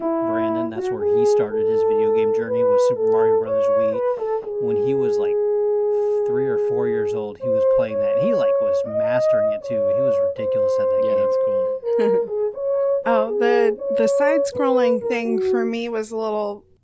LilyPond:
\new Staff \with { instrumentName = "horn" } { \time 4/4 \tempo 4 = 122 e'4. fis'8 gis'4 a'4~ | a'4 b'4 a'4 cis''4 | b'8 a'8 gis'2.~ | gis'2. c''4 |
cis''2 dis''4. cis''8~ | cis''4 c''2. | ais'4 gis'8 cis''4 c''8 gis'4 | cis''4. b'4 ais'8 fis'4 | }